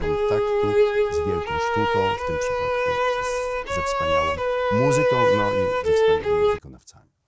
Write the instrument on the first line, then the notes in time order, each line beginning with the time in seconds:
violin
0.01 G#4
1.46 A#4
2.18 B4
3.66 C#5
4.37 B4
5.83 A4
6.23 G#4